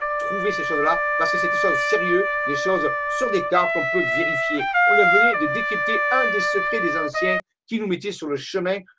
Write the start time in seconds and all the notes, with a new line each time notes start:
0.00 D5
3.53 E5
4.59 G5
4.73 F5
5.32 D5
7.13 D#5